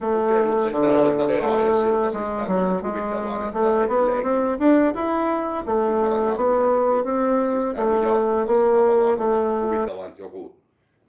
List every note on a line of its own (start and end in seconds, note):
0.01 0.71 A3
0.71 1.41 D3
1.41 2.11 A3
2.12 2.47 G#3
2.47 2.82 F#3
2.82 3.52 G#3
3.53 3.88 A3
3.88 4.23 B3
4.23 4.58 C4
4.59 4.94 D4
4.94 5.64 E4
5.66 6.36 A3
6.36 7.04 B3
7.04 7.74 C4
7.76 8.46 A3
8.46 9.17 A#3
9.17 9.88 A3